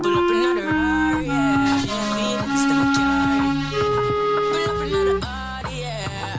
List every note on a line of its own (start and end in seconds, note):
0.00 0.61 F4
0.62 1.23 D#4
1.24 1.85 C#4
1.85 2.45 G#3
2.45 3.68 C#4
3.71 4.89 G#4
4.89 5.20 G4